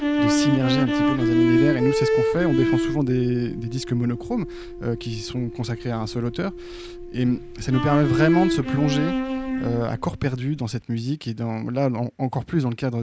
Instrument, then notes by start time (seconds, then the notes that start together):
viola
0.00 D4
0.61 C4
0.87 D4
1.19 E4
1.77 A4
2.38 E4
2.97 F4
7.71 D4
8.03 E4
8.63 C4